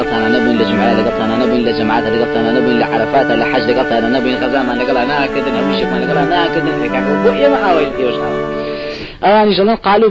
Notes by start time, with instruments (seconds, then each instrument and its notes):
0.00 cello D4, violin A4, clarinet F#5
0.54 cello G3, violin B4, clarinet E5
1.06 cello A3 C#4, violin A4
1.59 cello D3 D4, clarinet F#5
3.72 cello D4
4.50 cello C#4
4.75 cello B3, violin B4
5.04 cello A3
5.26 cello C#4, violin A4, clarinet E5
5.53 cello G3
5.81 cello F#3 D4, clarinet F#5
6.04 cello E3, violin G4
6.34 cello D3, violin A4
6.61 violin F#4
6.86 cello G3, violin B4, clarinet E5
7.36 cello A3 C#4, violin A4
7.67 violin G4
7.89 cello D3 A3, violin F#4, clarinet D5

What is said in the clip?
قلتها أنا نبين لجمعة اللي قلتها أنا نبين لجماعات اللي قلتها أنا نبين لعرفات لحج اللي قلتها أنا نبين غزامة اللي قلتها أنا كذا هميشك ما اللي قلتها أنا كذا كاكو بؤي ما أوي يوش أوان أواني جلن قالوا